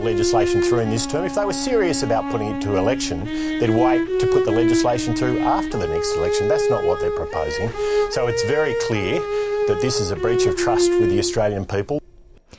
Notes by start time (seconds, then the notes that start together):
0.00 F4
0.83 C#4
3.25 D#4
3.65 E4
4.07 F#4
4.47 E4
4.89 D#4
5.70 G#4
7.31 A#4
7.73 G#4
8.12 A#4
8.93 G#4
10.16 F#4
10.56 F4